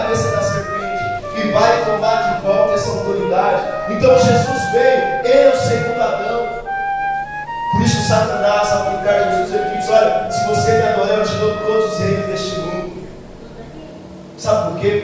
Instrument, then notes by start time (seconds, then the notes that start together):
flute
0.01 D5
0.61 D#5
0.80 F5
1.21 D5
1.80 D#5
2.01 F5
2.43 D5
2.83 A#4
3.62 D#5
4.06 F5
4.44 G5
5.22 F5
6.64 G5
7.24 G#5
7.46 A#5
7.84 G#5
8.26 F#5
9.07 F5
9.48 F#5
10.27 F5
11.09 D#5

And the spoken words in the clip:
cabeça da serpente e vai tomar de volta essa autoridade. Então Jesus veio, ele é segundo Adão. Por isso Satanás, ao aplicar Jesus, ele diz: Olha, se você me adorar, eu te dou todos os reinos deste mundo. Sabe por quê?